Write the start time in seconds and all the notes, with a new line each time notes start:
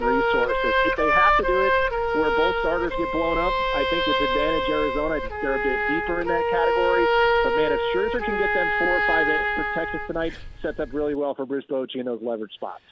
0.00 A#4
0.47 C5
0.97 D5
1.43 C5
1.90 A#4
2.89 C5
5.30 G#4
6.25 A#4
8.19 G#4